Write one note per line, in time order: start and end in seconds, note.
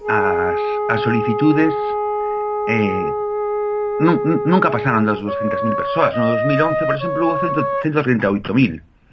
0.00 5.22 G#4
5.24 6.11 C#5
6.11 6.97 D#5
6.97 7.84 C#5